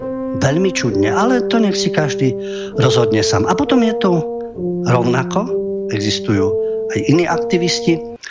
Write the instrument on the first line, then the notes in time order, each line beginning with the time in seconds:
tuba
0.00 C4
0.90 G3
2.73 A3
3.64 A#3
4.56 F3
5.45 G3
6.33 A3
7.30 A#3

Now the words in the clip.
Veľmi čudne, ale to nech si každý rozhodne sám. A potom je tu rovnako, existujú aj iní aktivisti,